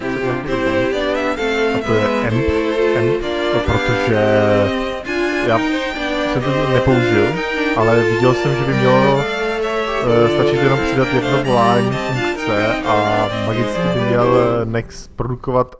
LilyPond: <<
  \new Staff \with { instrumentName = "violin" } { \time 4/4 \tempo 4 = 131 g'4 c''4 d''8 e''8 f''4 | e''4 c''2 d''4 | f''4 dis''2 gis''4 | g''2 dis''4 f''4 |
g''4 a''2 g''4 | f''4 e''4 d''4 f''4 | g''8 f''8 ais''4 a''4 g''4 | f''4 dis''4 d''4 c''4 | }
  \new Staff \with { instrumentName = "violin" } { \time 4/4 e'8 f'8 g'2 a'4 | b'4 a'2 f'4 | g'2. f'4 | ais'8 c''8 d''4 c''4. ais'8~ |
ais'4 a'4 d''2~ | d''4 cis''4 a'2 | ais'8 c''8 d''4 dis''8 f''8 ais'8 dis''8 | c''8 d''4 c''4 b'8 g'4 | }
  \new Staff \with { instrumentName = "viola" } { \time 4/4 c'8 d'8 e'4 d'4 c'4 | b4 e'4 f'4 d'4~ | d'4 c'2 f'4 | dis'4 d'4 g'4 f'4 |
dis'8 d'8 f'2 ais'4 | a'4. g'8 f'4. e'8 | d'4 g'4. f'8 dis'4~ | dis'8 d'8 c'8 dis'8 gis'8 g'16 f'16 e'4 | }
  \new Staff \with { instrumentName = "cello" } { \time 4/4 c4 c'4 b4 a4 | gis4 a2 ais4 | b4 c'2 d'4 | dis'4 b4 c'4 d'4 |
dis'4 f'4 ais4 g4 | a2 d4 d'8 c'8 | ais8 a8 g4 c'8 d'8 dis'8 c'8 | a8 b8 c'8 gis8 f8 g8 c4 | }
>>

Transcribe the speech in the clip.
před nějakou dobou. A to je AMP, AMP, protože já jsem to nepoužil, ale viděl jsem, že by mělo eh, stačit jenom přidat jedno volání funkce a magicky by měl Next produkovat